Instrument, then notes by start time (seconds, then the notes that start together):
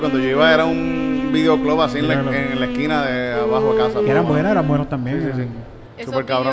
viola
0.00 C4
0.32 B3
0.60 C4
1.80 B3
3.32 A3
3.93 G#3
4.26 C4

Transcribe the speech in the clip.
Cuando yo iba era un videoclub así en la, Videoclub. en la esquina de abajo de casa. Que eran más buenos, eran buenos también. Sí, sí, sí. Esos Super cabrón.